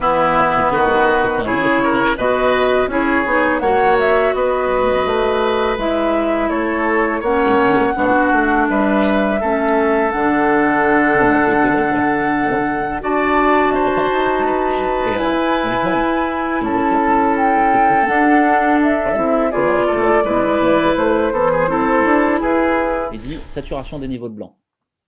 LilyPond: <<
  \new Staff \with { instrumentName = "flute" } { \time 4/4 \tempo 4 = 83 b'2 cis''4 dis''4 | cis''4 fis''8 e''8 dis''2 | e''4 cis''4 fis''2 | e''2 fis''2~ |
fis''2 a''2~ | a''4 gis''2 a''4 | g''4 fis''4 e''4 d''4~ | d''4 c''2 b'4 | }
  \new Staff \with { instrumentName = "oboe" } { \time 4/4 e'4 fis'4 gis'8 ais'8 b'4 | gis'4 cis''4 b'2~ | b'4 a'4 cis''4 fis'4 | b'4 a'2.~ |
a'2 d''4 c''4 | b'2. a'4~ | a'2. gis'8 a'8 | b'4. a'16 gis'16 a'4 gis'4 | }
  \new Staff \with { instrumentName = "clarinet" } { \time 4/4 b2 e'4 fis'4 | e'8 dis'8 fis'2. | e'2 cis'4 d'4~ | d'4 cis'4 d'2~ |
d'2 fis'2~ | fis'4 e'2.~ | e'4 d'4. e'8 f'4 | e'4. e8 e'2 | }
  \new Staff \with { instrumentName = "bassoon" } { \time 4/4 e4 dis4 cis4 b,4 | cis'8 b8 ais4 b4 a4 | gis4 a4 ais4 b8 a8 | g4 a4 d2~ |
d2 d'4. dis'8~ | dis'4 e'2 cis'4~ | cis'4 d'4. c'8 b8 a8 | gis8 e8 a8 b8 c'8 d'8 e'4 | }
>>